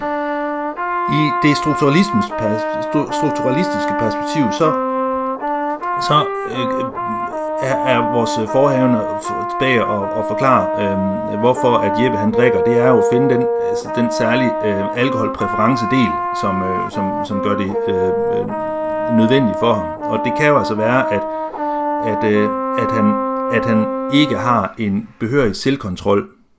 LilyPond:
\new Staff \with { instrumentName = "trombone" } { \time 4/4 \tempo 4 = 78 d'4 f'2 dis'4 | d'2 c'4 d'8 f'8 | g'8 c'8 f'8 dis'8 d'4 dis'4 | f'4 dis'2 d'4 |
ais2 dis'4. c'8 | f'2 d'8 c'8 ais4 | dis'2 d'4 dis'4 | d'4 c'2. | }